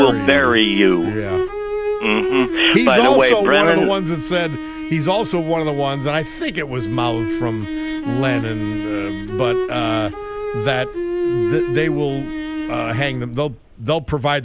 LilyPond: \new Staff \with { instrumentName = "viola" } { \time 4/4 \tempo 4 = 144 cis'4 e'2 fis'8 gis'8~ | gis'4 fis'4 e'4 dis'4~ | dis'1~ | dis'1~ |
dis'16 e'2 dis'4 cis'8.~ | cis'16 dis'2 fis'4 dis'8.~ | dis'16 gis'2 f'4.~ f'16~ | f'4 dis'2. | }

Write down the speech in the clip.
will you. bury you. Yeah. Mm-hmm. He's also way, one of the ones that said he's also one of the ones, and I think it was mouthed from Lenin, uh, but uh, that th- they will uh, hang them. They'll they'll provide